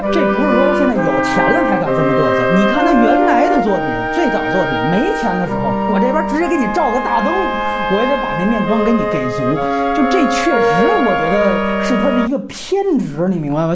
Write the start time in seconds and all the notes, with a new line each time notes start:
0.00 G3 B4 D5
0.06 G4
0.47 F4
0.91 C3 D#4 G4 C5
1.83 C4 G4 C5 D#5
2.72 D4 F5
2.78 F4
3.19 A#4
3.65 D#4 G5
5.47 G3 A#5
6.37 G#3 C5 G#5
8.64 G#4 D#5
9.55 C#4 C#5 F5
10.00 C4
10.48 A#3 A#4
10.92 G#3
11.36 G3 D#5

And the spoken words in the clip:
这不是说他现在有钱了才敢这么嘚瑟。你看他原来的作品，最早作品没钱的时候，我这边直接给你照个大灯，我也得把那面光给你给足。就这确实，我觉得是他的一个偏执，你明白吗？